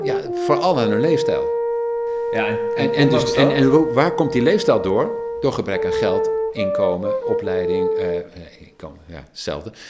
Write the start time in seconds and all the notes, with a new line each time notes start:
0.00 G4
0.24 F4
0.67 A#4
5.71 A4
6.56 D5
7.01 C5
7.21 A#4
7.43 A4